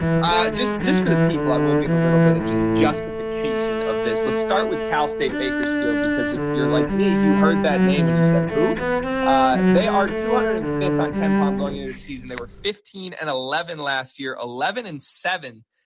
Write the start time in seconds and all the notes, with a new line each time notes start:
0.00 E3
0.29 A3
0.53 G#3
0.82 F#3
1.06 E3
1.33 D3
1.86 E3
2.39 A2
2.90 A3
5.31 D4
6.35 D3
6.88 G3
7.68 F#3
7.95 E3
8.49 A3
8.79 B3
9.03 C4
9.54 F#3
9.81 G#3
10.09 A3
10.61 D3
11.12 G3